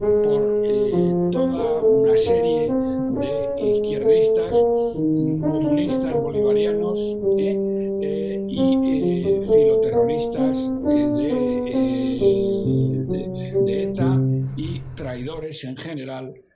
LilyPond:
\new Staff \with { instrumentName = "tuba" } { \time 4/4 \tempo 4 = 133 gis2 f4 c'8 ais8 | a4 ais4 c'4 cis'4 | gis4 a4 ais4 dis4 | dis'8 d'8 c'8 ais8 gis2 |
g2. c'4 | f8 g8 a4 ais4 c'4 | d'4 b4 c'4 g4 | c4 fis4 g4 c4 | }